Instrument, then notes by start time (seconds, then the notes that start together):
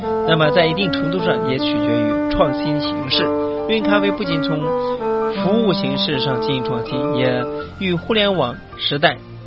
bassoon
0.00 A3
0.41 B3
0.78 C#4
1.16 A3
1.56 D4
3.10 D3
3.79 D4
4.22 C#4
4.59 B3
4.98 A3
5.34 G3
6.10 A3
6.88 D3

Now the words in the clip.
那么在一定程度上也取决于创新形式。瑞幸咖啡不仅从服务形式上进行创新，也与互联网时代